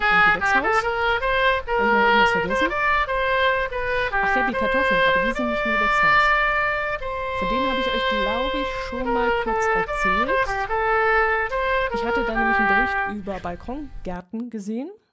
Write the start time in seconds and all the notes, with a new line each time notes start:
0.00 G#4
0.40 G4
0.63 A4
0.82 A#4
1.20 C5
1.67 A#4
2.49 C5
2.69 D5
3.07 C5
3.71 B4
4.11 G4
4.52 C5
5.34 D5
7.00 C5
9.04 A#4
9.45 A4
9.87 D5
10.26 C5
10.46 G4
10.68 A4
11.50 C5
11.90 A#4
12.34 G4